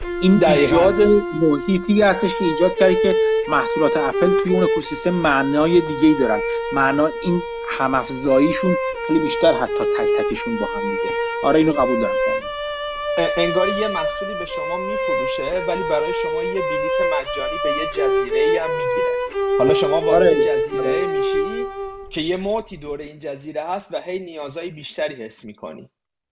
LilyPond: \new Staff \with { instrumentName = "violin" } { \time 4/4 \tempo 4 = 87 f'2. ais'4 | a'4 ais'4 g'8 a'8 ais'4~ | ais'1 | c''4 ais'4 gis'4 ais'4~ |
ais'4 c''4 d''2~ | d''4 c''4. ais'4. | c''4 d''4 g'8 a'8 b'4 | g'4 a'4 g'2 | }